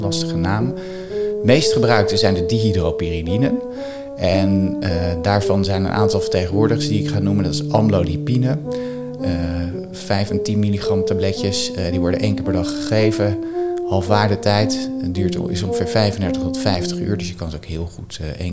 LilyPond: \new Staff \with { instrumentName = "tuba" } { \time 4/4 \tempo 4 = 111 e4 fis4 gis4 a4~ | a2 b4 cis'4 | d'4 b4 g4 a4 | d1 |
b4 c'4 fis4 gis4 | a4 b4 c'4 d'4 | e'4 f'4 ais4 c'4 | f4 ais4 c'4 f4 | }